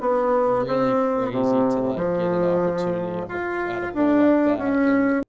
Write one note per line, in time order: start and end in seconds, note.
0.00 0.65 B3
0.67 1.31 C4
1.31 1.95 C3
1.95 3.25 F3
3.28 3.93 F4
3.94 4.58 D4
4.58 5.23 C#4